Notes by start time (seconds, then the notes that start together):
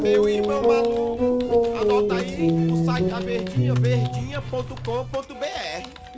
0.00 G#3
0.61 A#3
1.18 B3
1.49 A#3
1.78 G#3
2.08 F#3
2.37 E3
2.98 F#3
3.55 B2